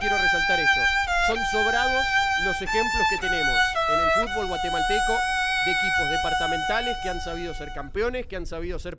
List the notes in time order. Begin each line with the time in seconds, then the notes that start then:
0.00 G5
1.07 F5
1.35 G5
2.65 A5
3.21 F#5
3.75 E5
4.26 F#5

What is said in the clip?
quiero resaltar esto, son sobrados los ejemplos que tenemos en el fútbol guatemalteco de equipos departamentales que han sabido ser campeones, que han sabido ser